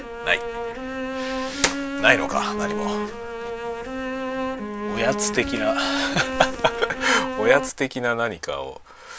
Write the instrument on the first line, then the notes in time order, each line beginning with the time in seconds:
cello
0.00 A#3
0.75 C4
1.53 C#4
2.31 G#3
3.08 A#3
3.85 C4
4.58 G#3
5.38 C#4
6.19 C4
6.53 A#3
6.93 C4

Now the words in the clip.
ない。ないのか何も。おやつ的な。おやつ的な何かを、